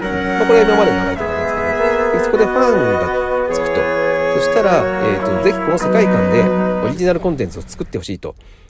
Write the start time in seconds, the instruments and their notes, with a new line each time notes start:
0.00 bassoon F#3, cello C#4, trumpet A#4, violin F#5
1.15 bassoon G#3, cello B3, trumpet G#4, violin E5
1.77 bassoon A#3
2.33 bassoon B3, trumpet F#4, violin D#5
3.48 bassoon E3, trumpet G#4, violin C#5
4.60 cello A#3, trumpet F#4
4.68 bassoon F#3
5.21 trumpet E4
5.78 bassoon B2, cello F#3, trumpet D#4, violin B4